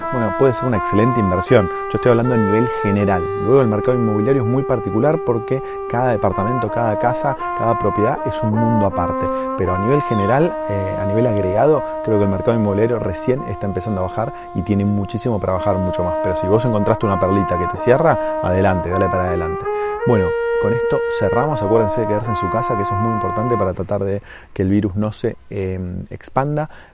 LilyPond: \new Staff \with { instrumentName = "trombone" } { \time 4/4 \tempo 4 = 81 e'4 f'4 g'4 a'4 | g'1~ | g'8 f'8 dis'4 f'4 dis'8 d'8 | c'4 f'4 dis'2~ |
dis'2 f'2~ | f'4 dis'2 f'4 | dis'4. f'8 g'8 gis'8 ais'4~ | ais'4 dis'4 f'2 | }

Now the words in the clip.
Bueno, puede ser una excelente inversión. Yo estoy hablando a nivel general. Luego el mercado inmobiliario es muy particular porque cada departamento, cada casa, cada propiedad es un mundo aparte. Pero a nivel general, eh, a nivel agregado, creo que el mercado inmobiliario recién está empezando a bajar y tiene muchísimo para bajar mucho más. Pero si vos encontraste una perlita que te cierra, adelante, dale para adelante. Bueno, con esto cerramos. Acuérdense de quedarse en su casa, que eso es muy importante para tratar de que el virus no se em, expanda.